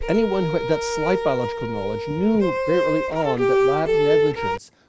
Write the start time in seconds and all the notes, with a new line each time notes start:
0.01 A#4
2.40 C5
3.14 A#4
3.24 A4
3.37 G4
3.85 A4
4.34 A#4